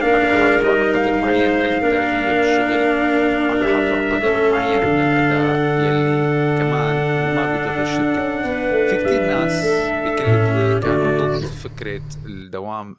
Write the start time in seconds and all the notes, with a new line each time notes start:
0.00 A#3 D4 A#4 F5
0.32 G#3
0.62 G3 D#4 D#5
0.94 F5
1.22 G#3 C5
1.81 A#3 D4 A#4
3.61 G3 E5
4.22 A3 C#4 A4
4.52 F5
4.83 D3 D4
5.42 F#5
7.24 D4
8.15 C#4
8.43 B3 B4
8.70 A3
9.03 G3 E5
9.34 E3
9.61 A3 A4
10.23 A2 C#4
10.53 G4
10.81 D3 A3 F#4 D5